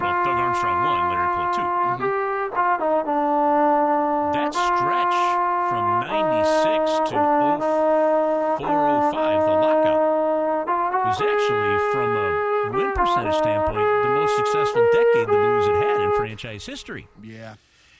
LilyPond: \new Staff \with { instrumentName = "trombone" } { \time 4/4 \tempo 4 = 118 f'1 | g'4 f'8 dis'8 d'2~ | d'4 f'2. | dis'2 d'4 dis'4~ |
dis'4 d'4 dis'2~ | dis'4 f'8 fis'8 gis'2~ | gis'4 g'8 f'8 dis'4 gis'4~ | gis'4 ais'4 gis'2 | }